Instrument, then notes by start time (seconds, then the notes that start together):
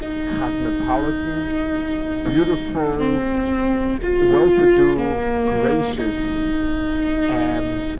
viola
0.00 D#4
2.98 C4
4.02 F4
4.97 A#3
5.97 D#4